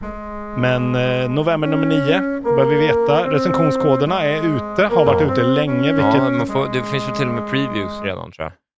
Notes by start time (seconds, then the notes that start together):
0.01 G#3
1.60 C#4
2.44 A#3
3.23 C4
4.05 G#3
4.89 A#3
5.26 C4
5.65 C#4
6.48 G#3